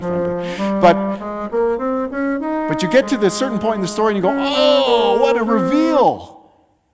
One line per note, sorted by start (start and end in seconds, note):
0.00 0.56 F3
0.56 1.17 G3
1.18 1.49 G#3
1.50 1.77 A#3
1.77 2.08 C4
2.11 2.39 C#4
2.39 3.00 D#4
3.00 4.21 G#3
4.21 4.51 C#4
4.53 4.83 C4
4.85 5.45 A#3
5.45 6.04 C4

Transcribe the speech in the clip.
friendly. But, but you get to this certain point in the story and you go, oh, what a reveal.